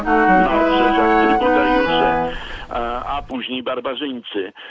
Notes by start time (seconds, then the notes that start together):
0.00 A3 D#4 F#4 F#5
0.27 F#3
0.47 G#3 E4 B4 E5
0.69 F#5
0.92 A3 C#5
1.37 B3 D#4 B4
1.83 E3 B3 G#5